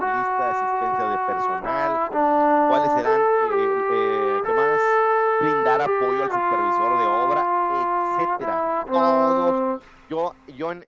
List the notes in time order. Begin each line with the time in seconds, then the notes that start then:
0.00 F#4
1.64 E4
2.12 D4
3.04 A4
3.51 G4
4.44 A4
5.85 G4
6.30 F4
8.40 E4
8.87 C4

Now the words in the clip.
lista de asistencia de personal, cuáles serán, eh, eh, ¿qué más? Brindar apoyo al supervisor de obra, etcétera. Todos, yo, yo en,